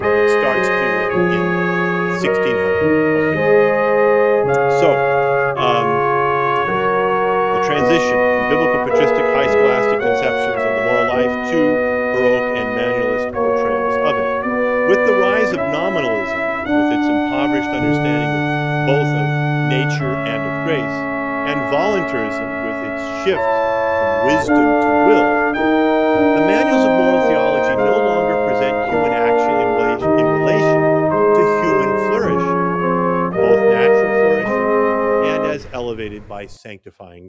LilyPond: <<
  \new Staff \with { instrumentName = "trumpet" } { \time 4/4 \tempo 4 = 54 dis''4 cis''4 dis''2 | f''4 cis''2 dis''4 | e''4 fis''8 e''8 dis''2 | cis''4 d''4 e''4 fis''4~ |
fis''2 e''2~ | e''4 a''4 f''4 g''4~ | g''4 f''2 dis''4 | c''4 cis''4 dis''2 | }
  \new Staff \with { instrumentName = "horn" } { \time 4/4 c''4 cis''2 c''4 | cis''4 gis'4 ais'4 b'4~ | b'4 cis''4 b'2 | cis''4 b'4 a'2~ |
a'1~ | a'4 cis''4 a'4 ais'4 | c''2 ais'8 gis'8 g'4 | gis'2 ais'4 gis'4 | }
  \new Staff \with { instrumentName = "trombone" } { \time 4/4 gis'2 ais'4 gis'4~ | gis'4 f'4 fis'2 | gis'4 fis'2.~ | fis'2 e'4 d'4~ |
d'2 cis'2~ | cis'4 e'4 d'4 dis'4~ | dis'2 d'4 dis'4~ | dis'4 cis'8 c'8 ais4 c'4 | }
  \new Staff \with { instrumentName = "tuba" } { \time 4/4 gis8 fis8 f4 fis8 dis8 gis4 | cis2 fis4 b4 | ais8 gis8 ais4 b2 | ais4 b4 cis'4 d'4 |
d2 a2~ | a2 d'4 dis'8 d'8 | c'8 ais8 gis4 ais4 dis4 | gis8 g8 f4 g4 gis4 | }
>>